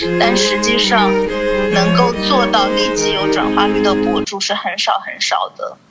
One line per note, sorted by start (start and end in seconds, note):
0.00 0.22 F3
0.00 0.43 F4
0.00 0.85 G#4
0.00 0.85 C5
0.22 0.42 G3
0.42 0.83 G#3
0.42 1.71 D#4
0.83 1.26 G3
0.83 1.28 A#4
0.83 1.27 A#4
1.27 1.51 G#3
1.27 2.12 G#4
1.27 1.70 C5
1.51 1.70 G3
1.70 2.12 F3
1.70 2.12 G#3
1.70 2.12 C#5
2.12 2.55 G3
2.12 2.75 A#3
2.12 4.25 D#4
2.12 2.31 D#5
2.31 2.52 C#5
2.55 2.97 G#3
2.55 2.97 C5
2.75 3.18 G#3
2.97 3.40 D#3
2.97 3.39 A#4
3.19 3.40 G3
3.40 4.25 G#2
3.40 4.25 C4
3.40 4.25 G#4